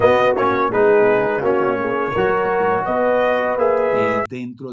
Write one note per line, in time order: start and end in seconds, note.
0.00 0.35 B3
0.00 0.36 B3
0.00 0.72 F#4
0.00 0.35 D#5
0.35 0.70 A#3
0.35 0.72 C#4
0.35 0.71 C#5
0.70 1.41 G#3
0.70 1.42 D#4
0.70 1.40 G#4
0.70 1.43 B4
1.40 2.13 A#3
1.40 2.13 C#4
1.40 1.76 F#4
1.40 2.85 C#5
1.79 2.12 G#4
2.12 2.87 F#3
2.12 3.58 F#4
2.12 2.83 A#4
2.85 3.57 B3
2.85 4.26 B4
2.85 3.56 D#5
3.57 3.91 A#3
3.57 4.26 G#4
3.57 4.26 E5
3.91 4.26 G#3